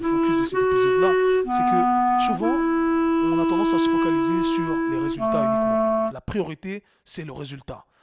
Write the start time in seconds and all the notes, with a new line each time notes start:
0.00 E4
0.52 F#4
1.44 B3
2.39 E4
5.17 A3